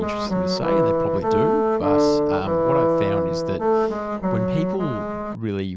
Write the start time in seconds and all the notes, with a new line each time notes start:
0.00 G#3
0.29 F#3
0.61 E3
1.21 A3
1.80 D3
2.43 E3
3.59 A3
3.89 G#3
4.22 F#3
4.77 G#3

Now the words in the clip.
interesting to say, and they probably do. But um, what I've found is that when people really